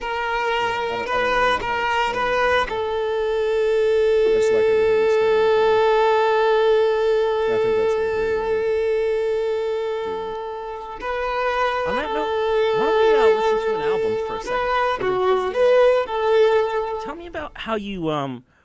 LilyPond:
\new Staff \with { instrumentName = "violin" } { \time 4/4 \tempo 4 = 112 ais'2 b'4 ais'4 | b'4 a'2.~ | a'1~ | a'1~ |
a'1~ | a'8 b'2 a'4.~ | a'2. b'4 | fis'4 b'4 a'2 | }